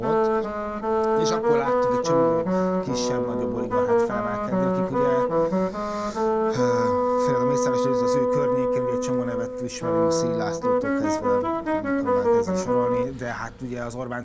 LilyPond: \new Staff \with { instrumentName = "bassoon" } { \time 4/4 \tempo 4 = 147 a4 gis4 a4. ais8 | b4 e4 fis4 b,4~ | b,4 b8 ais8 gis4 fis4 | b4 e8 fis8 gis4 a4 |
b1~ | b1 | e2 b8 cis'8 dis'8 b8 | e'8 dis'8 cis'8 b8 ais8 fis8 b4 | }